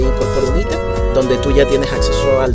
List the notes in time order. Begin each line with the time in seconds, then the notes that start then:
0.00 G#3 G#4 B4 E5
0.62 A#3 F#4 C#5
1.23 B3 D#5
1.53 B4
1.82 E3 G#4 C#5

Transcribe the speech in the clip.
incorpora un ítem donde tú ya tienes acceso al